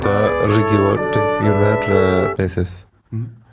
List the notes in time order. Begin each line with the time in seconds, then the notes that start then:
0.00 B3 F#4 B4 D5
0.24 G#4
0.47 A3 E4 A4 C#5
0.69 G3
0.95 F#3 D4 A4 D5
1.42 G#3 B4 E5
1.88 A3 C#4 A4
2.15 G4